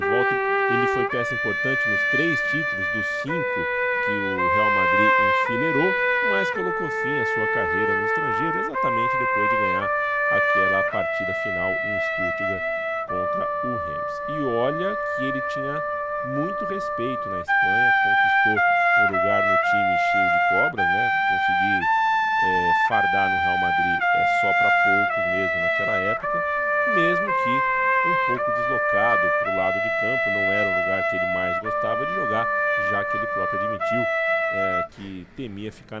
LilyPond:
\new Staff \with { instrumentName = "trumpet" } { \time 4/4 \tempo 4 = 55 g'4 d''2 b'4 | c''4 b'4 a'2 | c''4 d''4 e''2 | d''1 |
g''4 f''8 e''8 f''4 g''4 | a''4 g''4 f''4 e''4 | d''4 c''4 d''4 e''4~ | e''4 d''2 e''4 | }